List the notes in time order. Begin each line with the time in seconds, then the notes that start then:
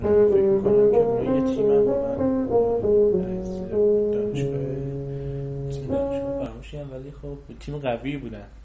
0.03 G#3
0.30 G3
0.64 G#3
0.93 A#3
1.25 C4
1.56 G#3
1.86 C#4
2.17 C4
2.50 A#3
2.82 G#3
3.11 F#3
3.71 G#3
4.33 C#3
5.89 C#4